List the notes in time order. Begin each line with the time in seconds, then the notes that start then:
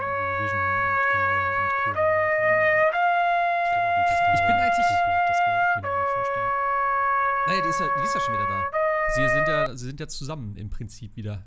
0.00 C#5
1.95 D#5
2.92 F5
5.83 C#5
8.72 D#5